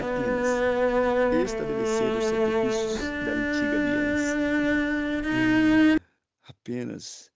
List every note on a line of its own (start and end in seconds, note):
0.00 1.45 B3
1.45 2.95 A3
3.00 5.23 D4
5.23 5.98 D#4